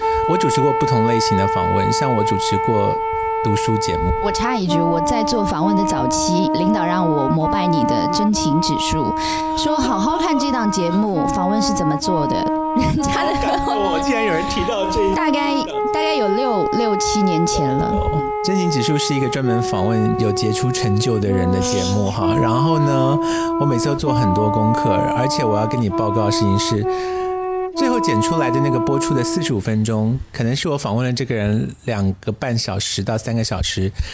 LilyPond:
\new Staff \with { instrumentName = "saxophone" } { \time 4/4 \tempo 4 = 65 a'1~ | a'4 d'4 dis'2 | d'4 dis'2. | cis'4 dis'4 cis'2 |
dis'4 gis'2.~ | gis'4 fis'2 b4 | e'2 d'2 | e'4 fis'4 e'2 | }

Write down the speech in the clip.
我主持过不同类型的访问，像我主持过读书节目。我插一句，我在做访问的早期，领导让我膜拜你的真情指数，说好好看这档节目，访问是怎么做的。人家的，我竟然有人提到这一，大概大概有六六七年前了。真情指数是一个专门访问有杰出成就的人的节目哈。然后呢，我每次都做很多功课，而且我要跟你报告的事情是。最后剪出来的那个播出的四十五分钟，可能是我访问了这个人两个半小时到三个小时，